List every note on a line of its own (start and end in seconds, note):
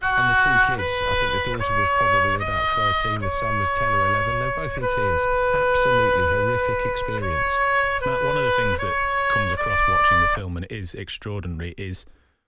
0.01 0.77 F#4
0.77 1.57 B4
1.59 2.39 C#5
2.39 3.19 D#5
3.21 4.81 C#5
4.81 7.21 B4
7.21 8.01 C#5
8.01 8.78 B4
8.78 9.56 C#5
9.56 10.36 D5